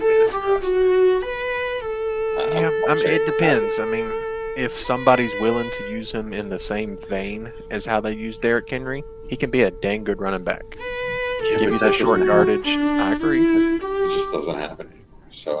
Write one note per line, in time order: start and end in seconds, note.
0.00 0.30 A4
0.31 0.61 G4
0.62 1.22 F#4
1.22 1.81 B4
1.81 4.81 A4
4.84 6.01 B4
6.01 10.80 A4
10.80 11.40 B4
11.40 11.70 A4
11.70 12.00 G4
12.01 12.61 F#4
12.64 13.19 D4
13.19 13.79 E4
13.81 14.41 G4